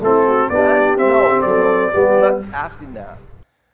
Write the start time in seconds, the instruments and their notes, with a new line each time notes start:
0.00 tuba A3, trombone C4, horn E4, trumpet A4
0.26 horn F#4
0.49 tuba B3, trombone D4, horn G4, trumpet D5
0.96 tuba C4, trombone C4, trumpet E5
1.41 tuba F#3, horn A4, trumpet D5
1.92 tuba G3, trombone B3, horn G4